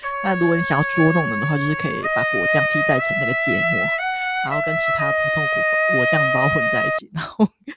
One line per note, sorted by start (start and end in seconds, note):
0.02 2.02 C#5
2.02 2.98 D#5
2.98 3.98 E5
3.99 4.49 F#5
4.50 4.98 E5
4.98 6.98 D#5